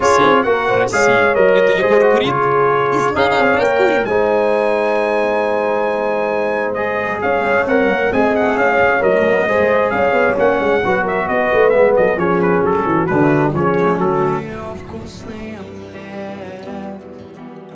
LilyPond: <<
  \new Staff \with { instrumentName = "trumpet" } { \time 4/4 \tempo 4 = 133 cis''4 fis''4 f''4 dis''4~ | dis''4 cis''2 f''4 | g''4 gis''2.~ | gis''2. dis''4 |
f''4 fis''4 gis''8 fis''8 f''4 | dis''2 f''4 fis''4~ | fis''8 e''8 dis''4 e''8 dis''8 cis''8 b'8 | a'4 b'4 cis''4 a'4 | }
  \new Staff \with { instrumentName = "horn" } { \time 4/4 gis'4 ais'8 c''8 cis''2 | c''4 gis'2 cis''4~ | cis''4 c''2.~ | c''1 |
cis''2 dis''4 cis''4~ | cis''4 c''4 cis''2 | b'8 ais'8 b'4. a'8 gis'4~ | gis'8 fis'4. gis'4 fis'4 | }
  \new Staff \with { instrumentName = "trombone" } { \time 4/4 f'4 fis'4 gis'4 ais'4 | gis'8 fis'8 f'2 gis'4 | ais'4 dis'2.~ | dis'2. gis'4~ |
gis'4 ais'4 gis'2 | ais'4 gis'2 cis'4 | fis'2 b4 cis'4~ | cis'4 d'4 cis'2 | }
  \new Staff \with { instrumentName = "tuba" } { \time 4/4 cis'8 c'8 ais4 gis4 fis4 | gis4 cis2 cis'8 c'8 | ais4 gis2.~ | gis1 |
cis'4 c'8 ais8 c'4 cis'4 | fis4 gis4 cis'8 b8 ais8 gis8 | fis4 b8 a8 gis8 fis8 f4 | fis8 e8 d4 f4 fis4 | }
>>